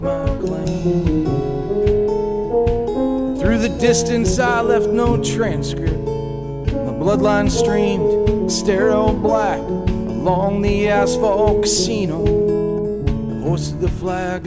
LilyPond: \new Staff \with { instrumentName = "tuba" } { \time 4/4 \tempo 4 = 143 cis'4 fis4 f8 dis8 cis4 | gis2 ais4 c'4 | cis'4 ais4 fis4 gis4 | cis1 |
cis'4 c'4 ais4 gis4 | fis4 b4 cis'4 fis4~ | fis2 b4 gis4 | fis4 gis2 cis4 | }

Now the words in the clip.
my claim. Through the distance, I left no transcript. My bloodline streamed sterile black along the asphalt casino. I hoisted the flag